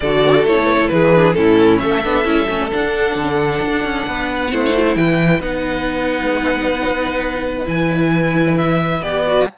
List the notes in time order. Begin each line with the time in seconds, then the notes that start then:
0.00 D3 F#4 A4 D5
0.44 A3 E4 C#5
0.88 E3 G#4 B4
1.15 D4
1.33 A2 C#4 E4 A4
1.79 A3 A4 E5
2.03 B3 D4
2.24 C#4 E4
2.48 A3 C#4
2.70 D4 F#5
3.15 D3
3.61 D4
3.84 C#4
4.07 B3 B4
4.51 A3 E4 C5
4.95 E3 B4 G5
5.40 B3 D#4 F#5
7.65 E3 E4 G#5
8.57 E5
9.01 B3 G4 D5
9.27 F#4